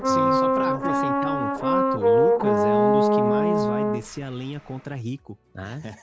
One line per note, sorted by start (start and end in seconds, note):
0.00 0.79 C4
0.79 1.59 C#4
1.60 1.99 C4
1.99 2.39 A#3
2.41 4.01 G#3